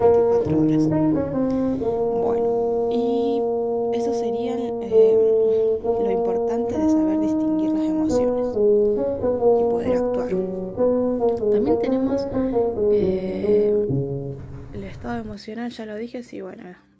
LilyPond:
\new Staff \with { instrumentName = "tuba" } { \time 4/4 \tempo 4 = 134 ais4 dis4 dis'8 cis'8 c'4 | ais1~ | ais2. a4~ | a4 ais2 dis'4~ |
dis'2 b4 gis4 | cis'8 b8 ais4 b4 fis4 | b4 ais8 gis8 ais8 c'8 cis'8 c'8 | ais8 gis8 fis4 gis4 cis4 | }